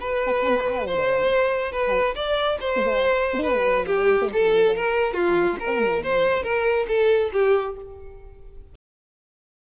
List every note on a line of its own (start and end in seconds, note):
0.00 0.86 B4
0.86 1.71 C5
1.71 2.14 B4
2.15 2.58 D5
2.60 3.42 C5
3.42 3.85 B4
3.86 4.29 G4
4.32 4.76 A4
4.76 5.13 A#4
5.13 5.56 F4
5.59 6.02 A#4
6.03 6.43 C5
6.43 6.86 A#4
6.88 7.31 A4
7.32 7.76 G4